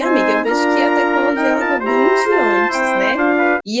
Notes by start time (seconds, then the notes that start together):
0.00 C4 D#4 C5 G#5
0.44 D4 F4 A#4 A#5
1.35 D#4 G5
1.58 F4 A5
1.79 E4 G4 C5 A#5
2.24 F4 A5
2.68 C4 E4 G5
3.15 D4 F4 F5
3.37 B4